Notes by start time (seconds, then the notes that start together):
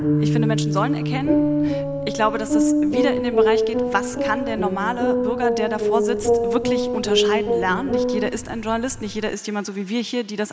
0.00 D3
1.26 D4
1.66 C#4
2.49 D4
2.93 B3
3.32 A3
3.73 B3
4.15 C#4
4.57 F#3
5.00 B3
5.40 A#3
5.78 G#3
6.24 A#3
6.63 B3
7.04 G#3
7.46 A#3
7.67 F#3
7.88 B3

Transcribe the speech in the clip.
ich finde, Menschen sollen erkennen. Ich glaube, dass das wieder in den Bereich geht, was kann der normale Bürger, der davor sitzt, wirklich unterscheiden lernen. Nicht jeder ist ein Journalist, nicht jeder ist jemand so wie wir hier, die das